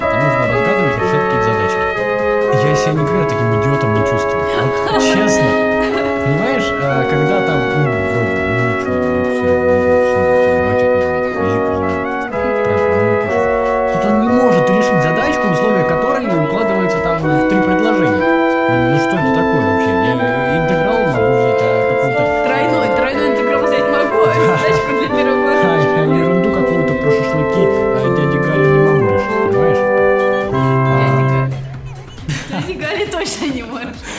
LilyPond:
<<
  \new Staff \with { instrumentName = "trumpet" } { \time 4/4 \tempo 4 = 61 e''4 dis''2 cis''4~ | cis''4 dis''4 e''4 fis''4 | e''4 dis''2. | e''16 fis''16 e''2 dis''4.~ |
dis''8 e''4 fis''4 g''4 a''8~ | a''8 g''4 f''2 e''8 | d''8 c''4 d''4 e''4.~ | e''8 d''4 c''8 d''4 c''4 | }
  \new Staff \with { instrumentName = "horn" } { \time 4/4 dis''8 cis''4. c''4 gis'4~ | gis'2. fis'4~ | fis'1~ | fis'8 b'4 cis''4 b'4.~ |
b'8 ais'4 b'2 a'8~ | a'8 b'4 c''4 d''8 c''8 b'8~ | b'8 a'4 g'2 a'8~ | a'4 g'2. | }
  \new Staff \with { instrumentName = "trombone" } { \time 4/4 e'8 gis'8 a'4 gis'8 fis'8 e'4~ | e'4 dis'4 cis'2~ | cis'4. b2 cis'8~ | cis'8 gis'4 fis'2~ fis'8~ |
fis'8 e'4 fis'4 e'4.~ | e'2~ e'8 d'4 e'8~ | e'4. d'4 c'4.~ | c'4. b16 a16 b4 e'4 | }
  \new Staff \with { instrumentName = "tuba" } { \time 4/4 cis'4 fis4 gis4 cis4 | cis'4 c'4 cis'4 ais4~ | ais4 b2~ b8 ais8~ | ais8 gis4 ais4 b4.~ |
b8 cis'4 dis'4 e'4 c'8~ | c'8 b4 a2 gis8~ | gis8 a4 b4 c'8 b8 a8 | g8 f8 g2 c4 | }
>>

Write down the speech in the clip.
Там нужно разгадывать решать какие-то задачки. Я себя никогда таким идиотом не чувствовал. Вот честно. Понимаешь, э, когда там, ну, вроде, ну, что, я серьезно, все, математику знаю, физику знаю, программу пишет. Тут он не может решить задачку, условия которой укладываются там в три предложения. Ну, ну что это такое вообще? Я э, интеграл могу взять, а какую-то... Тройной, тройной интеграл взять могу, а задачку для первого класса. А, я ерунду какую-то про шашлыки а, дяди Гали не могу решить, понимаешь? А, Дяди Гали. Дяди Гали точно не можешь.